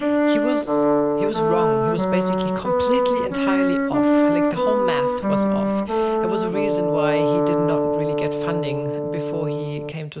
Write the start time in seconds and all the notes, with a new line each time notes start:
0.00 D4
0.66 D3
1.33 A3
1.96 F#3
2.63 B3
3.29 C#4
3.91 D4
4.54 B3
5.21 G3
5.87 A3
6.50 D3